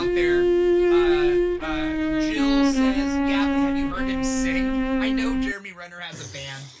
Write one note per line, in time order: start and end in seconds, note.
0.00 1.58 F4
1.61 2.36 D#4
2.36 2.74 C#4
2.74 2.93 C4
2.93 3.92 C#4
3.96 5.52 C4